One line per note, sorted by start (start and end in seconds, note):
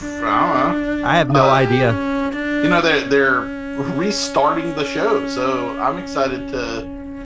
0.00 1.41 D4
1.42 1.87 G4
1.87 2.32 C#4
2.32 2.79 D4
2.80 7.25 C#4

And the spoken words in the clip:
don't know. I have no Uh, idea. You know they're they're restarting the show, so I'm excited to